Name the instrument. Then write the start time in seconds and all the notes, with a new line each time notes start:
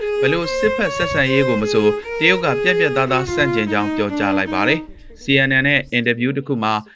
violin
0.00 G#4
0.42 C5
0.83 C#5
1.24 C5
1.61 G#4
2.03 A#4
2.45 G#4
3.08 F#4
3.27 F4
3.66 D#4
4.09 D4
4.45 D#4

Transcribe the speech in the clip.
ဘယ်လိုစစ်ဖက်ဆက်ဆံရေးကိုမဆိုတရုတ်ကပြက်ပြက်သားသားစန့်ကျင်ကြောင်းပြောကြားလိုက်ပါတယ်။ CNN နဲ့အင်တာဗျူးတစ်ခုမှာ